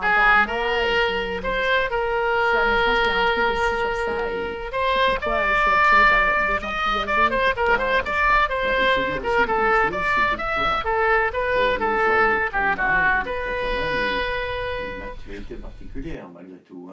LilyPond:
\new Staff \with { instrumentName = "oboe" } { \time 4/4 \tempo 4 = 127 gis'4 ais'2 c''4 | ais'1~ | ais'2 c''4 d''4~ | d''2 dis''4 d''8 c''8 |
ais'8 c''8 d''4 c''4. ais'8 | a'4 d''4 e''4 a'4 | b'4 a'4. g'8 fis'4 | b'1 | }